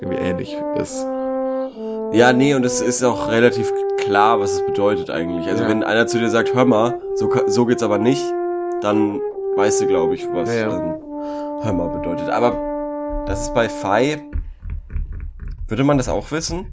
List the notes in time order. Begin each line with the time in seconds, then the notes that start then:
0.00 C4
0.45 D4
0.87 C4
1.72 A3
2.56 B3
3.00 D4
3.38 G4
5.10 E4
5.98 F4
6.36 G4
6.57 G#4
6.78 F4
6.99 G4
7.62 F4
8.88 G4
9.10 G#4
9.33 G4
10.17 F4
10.57 D#4
11.01 D4